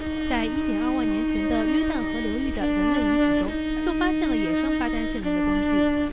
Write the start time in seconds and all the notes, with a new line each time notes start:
0.00 D#4
2.59 D4
3.47 D#4
5.23 D4